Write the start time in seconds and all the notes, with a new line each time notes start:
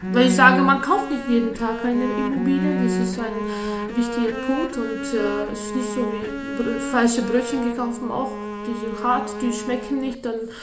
0.01 F#3
0.75 C#4
1.57 A#3
1.92 G#3
2.35 F#3
3.16 G#3
3.89 A#3
4.31 C4
4.70 C#4
5.47 G#3
6.25 C#4
7.02 A#3
7.76 G#3